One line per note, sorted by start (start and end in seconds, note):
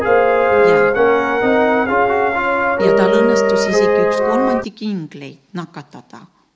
0.00 0.50 A#3
0.00 0.92 G#4
0.00 0.96 C5
0.00 0.94 F5
0.50 0.96 G#3
0.94 1.42 A#3
0.94 1.41 C#4
0.94 1.86 A#4
0.94 1.86 F#5
1.41 1.88 C4
1.41 1.87 D#4
1.86 2.79 C#4
1.86 2.08 F4
1.86 2.32 G#4
1.86 2.78 F5
2.08 2.31 F#4
2.34 2.77 F4
2.34 3.71 C#5
2.77 3.70 G3
2.77 3.69 A#4
2.77 4.64 D#5
3.70 4.63 G#3
3.70 4.18 G#4
3.70 4.64 C5
4.18 4.64 F#4